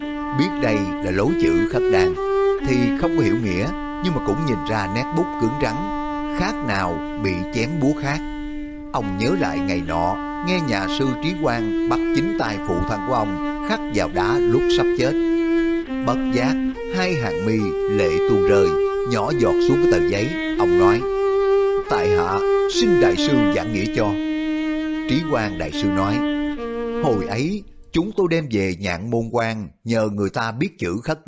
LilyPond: \new Staff \with { instrumentName = "viola" } { \time 4/4 \tempo 4 = 70 d'4. e'8 fis'8 g'8 cis'8 e'8 | d'1~ | d'2~ d'8 cis'4 d'8~ | d'4. e'4 d'4.~ |
d'8 f'4 e'4 c'4 ais'8~ | ais'8 g'2 f'4 dis'8 | f'8 g'4 gis'8 g'8 f'8 d'8 dis'8~ | dis'2 d'4 ais4 | }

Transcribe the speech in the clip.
Biết đây là lối chữ khắc đàn thì không có hiểu nghĩa, nhưng mà cũng nhìn ra nét bút cứng rắn, khác nào bị chém búa khác. Ông nhớ lại ngày nọ, nghe nhà sư Trí Quang bắt chính tay phụ thân của ông khắc vào đá lúc sắp chết. Bất giác, hai hàng mi lệ tuôn rơi, nhỏ giọt xuống cái tờ giấy, ông nói, Tại hạ, xin đại sư giảng nghĩa cho. Trí Quang đại sư nói, Hồi ấy, chúng tôi đem về nhạn môn quan nhờ người ta biết chữ khất